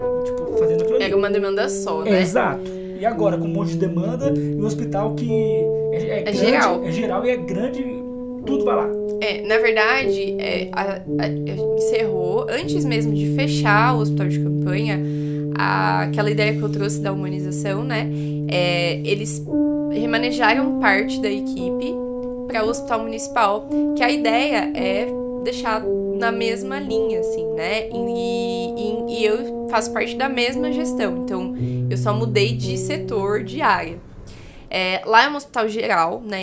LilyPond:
\new Staff \with { instrumentName = "tuba" } { \time 4/4 \tempo 4 = 57 b8 a8 g4 fis4 e4 | d4 a4 b2 | gis4 a8 g8 fis8 d8 a4 | d1~ |
d2~ d8 d'4 c'8~ | c'8 b4 cis'4 d'4 b8~ | b8 g4 a4 ais4.~ | ais4 b4 b,4 fis4 | }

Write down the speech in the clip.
tipo, fazendo aquilo ali. Era uma demanda só, né? É, exato. E agora, com um monte de demanda, e um hospital que é, é, grande, geral. é geral e é grande, tudo vai lá. É, na verdade, é, a- a- encerrou, antes mesmo de fechar o hospital de campanha, a- aquela ideia que eu trouxe da humanização, né? É, eles remanejaram parte da equipe para o hospital municipal, que a ideia é deixar na mesma linha, assim, né? E, e, e eu faço parte da mesma gestão, então eu só mudei de setor, de área. É, lá é um hospital geral, né?